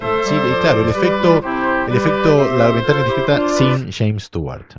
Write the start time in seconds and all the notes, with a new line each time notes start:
0.00 A3 A4 C5 E5
0.24 G3
0.47 F3 D5
0.93 G3 G4 B4
1.19 F4
1.41 C3 E4 G4 C5
1.86 G3 G4 B4 D5
2.35 C4 C5 E5
2.82 F4 A4 C5
3.05 E4 G4
3.30 D4 F4 D5
3.54 B4